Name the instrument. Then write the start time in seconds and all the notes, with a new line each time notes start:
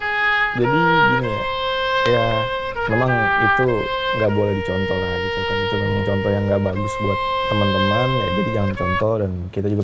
oboe
0.00 G#4
0.62 A#4
1.22 C5
2.75 A#4
2.89 G#4
3.07 G4
3.67 C5
4.27 A#4
6.74 C5
8.75 C#5